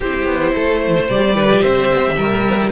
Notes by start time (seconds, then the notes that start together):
0.00 C4 E4 G4 C5
0.24 B3
0.54 A3 A4
0.80 C5
1.09 G3 G4 D5
1.35 B4
1.60 C4 C5 E5
2.16 G3 A#4